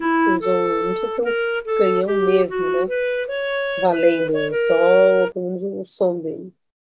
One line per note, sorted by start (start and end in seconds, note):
0.00 0.39 E4
0.39 1.22 A4
1.22 1.63 A#4
1.64 2.04 A4
2.04 2.45 G4
2.47 2.87 F#4
2.87 3.28 B4
3.28 3.89 C#5
3.89 4.31 B4
4.33 4.50 C#5
4.50 5.32 A#4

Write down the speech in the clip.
usam, não precisa ser um canhão mesmo, né? Valendo só pelo menos o som dele.